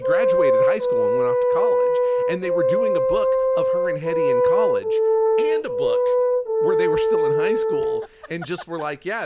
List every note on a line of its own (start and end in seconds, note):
0.00 0.79 C5
0.79 2.41 B4
2.41 4.02 C5
4.02 4.82 B4
4.82 5.63 A4
5.65 6.45 B4
6.45 8.07 A4